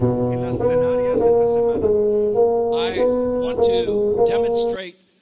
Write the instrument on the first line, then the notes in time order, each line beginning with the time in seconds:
tuba
0.00 B2
0.59 B3
1.19 A#3
1.81 G#3
2.34 A#3
2.97 B3
3.57 A#3
3.85 G#3
4.17 A#3